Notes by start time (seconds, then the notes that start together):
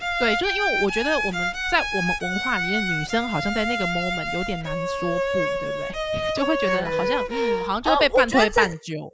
0.00 F5
0.43 G5
0.87 G#5
1.32 F5
1.53 F#5
1.77 G#5
2.20 F#5
3.09 F5
4.64 C#5
5.93 D#5
6.37 C#5
6.85 B4
7.29 A#4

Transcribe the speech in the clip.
对，就是因为我觉得我们在我们文化里面，女生好像在那个 moment 有点难说不，对不对？就会觉得好像嗯，嗯，好像就会被半推半就。